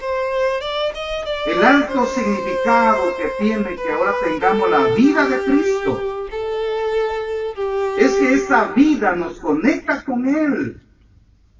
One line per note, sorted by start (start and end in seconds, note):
0.00 0.61 C5
0.61 0.92 D5
0.94 1.25 D#5
1.25 1.87 D5
1.87 3.77 C5
3.77 4.40 B4
4.40 5.02 A4
5.02 6.28 G4
6.31 7.54 A4
7.54 8.81 G4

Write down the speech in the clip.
el alto significado que tiene que ahora tengamos la vida de Cristo es que esa vida nos conecta con Él.